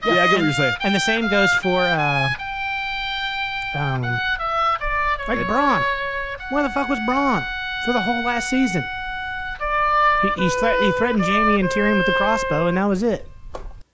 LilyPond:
\new Staff \with { instrumentName = "oboe" } { \time 4/4 \tempo 4 = 150 dis''4 f''4 g''4 f''4 | g''4 gis''4 g''2~ | g''2 fis''4 e''4 | d''4 cis''2. |
fis''1~ | fis''1 | d''2 b'2 | d''4 c''2. | }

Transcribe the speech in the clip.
Yeah, I get what you're saying. And the same goes for, uh, um, like Ed- Bronn. Where the fuck was Bronn for the whole last season? He he, thre- he threatened Jaime and Tyrion with the crossbow, and that was it.